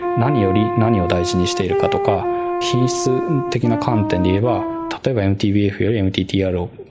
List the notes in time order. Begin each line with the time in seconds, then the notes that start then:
0.00 F4
1.68 G4
2.17 F4
3.60 D4
3.86 D#4
4.40 E4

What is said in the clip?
何より何を大事にしているかとか、品質的な観点で言えば、例えば MTBF より MTTR を